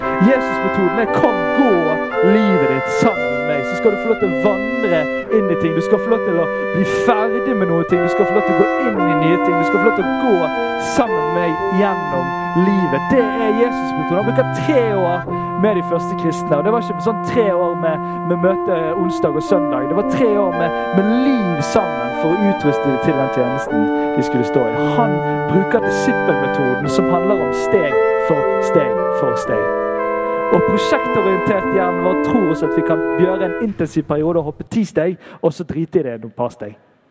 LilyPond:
<<
  \new Staff \with { instrumentName = "trumpet" } { \time 4/4 \tempo 4 = 57 c''4 d''4 f''2 | e''4 d''2~ d''8 e''8~ | e''8 f''4 g''4 a''4.~ | a''8 g''2 a''4.~ |
a''2.~ a''8 g''8~ | g''2~ g''8 fis''4.~ | fis''8 g''4 e''2 d''8~ | d''8 c''2~ c''8 b'4 | }
  \new Staff \with { instrumentName = "horn" } { \time 4/4 g'2 c''4 d''4 | c''4 b'2~ b'8 c''8~ | c''8 b'4 c''2~ c''8~ | c''1~ |
c''2~ c''8 d''4.~ | d''4. cis''4 a'4.~ | a'8 b'4 g'4 c''4. | b'4. a'16 gis'16 a'4 gis'4 | }
  \new Staff \with { instrumentName = "trombone" } { \time 4/4 e'4 d'4 a'4 g'4~ | g'2.~ g'8 fis'8~ | fis'8 f'4 e'4 f'4.~ | f'4. e'4 f'4.~ |
f'1~ | f'8 e'8 d'8 e'4 d'4.~ | d'4. c'8 e'8 a'4. | e'1 | }
  \new Staff \with { instrumentName = "tuba" } { \time 4/4 c'4 b4 a4 b4 | c'4 g4. g'4 f'8 | e'8 d'4 c'8 ais8 a8 g8 f8~ | f8 c'4 c4 f4.~ |
f4. f'8 e'8 d'8 c'8 ais8~ | ais4. a4 d'4 d8~ | d8 g4 c'8 b8 a8 g8 fis8 | gis4 a8 b8 c'8 d'8 e'4 | }
>>